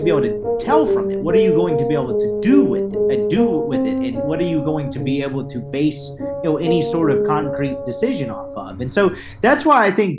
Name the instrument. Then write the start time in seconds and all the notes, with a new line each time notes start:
tuba
0.00 G#3
0.43 A#3
0.67 A3
0.85 G3
1.28 A3
1.67 A#3
2.07 G#3
2.49 G3
2.93 G#3
3.36 A#3
3.70 C4
4.14 C#4
4.97 C#3
6.19 C#4
6.65 A#3
7.00 G#3
7.41 C#4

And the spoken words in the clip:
be able to tell from it? What are you going to be able to do with it? Uh, do with it, and what are you going to be able to base? you know any sort of concrete decision off of and so that's why i think